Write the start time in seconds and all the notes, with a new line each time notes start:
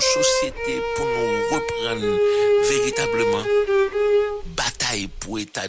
0.00 C5
0.56 A#4
1.99 G#4
2.91 A#4
3.43 G#4
3.67 G4
3.92 G#4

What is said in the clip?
société pour nous reprendre véritablement bataille pour état